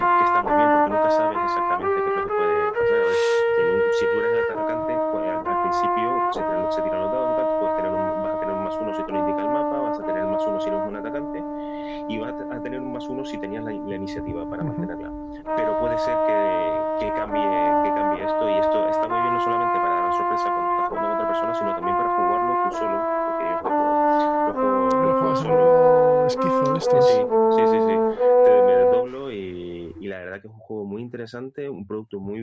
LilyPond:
\new Staff \with { instrumentName = "trombone" } { \time 4/4 \tempo 4 = 66 f'8 d'8 dis'8 f'8 g'8 gis'8 ais'4~ | ais'4 dis'4 f'4 dis'4~ | dis'2 d'4 dis'4 | d'1~ |
d'4 dis'2 d'4 | dis'4 f'2 e'4 | f'4 e'4 d'4 c'4 | b4 c'8 b8 a4 b4 | }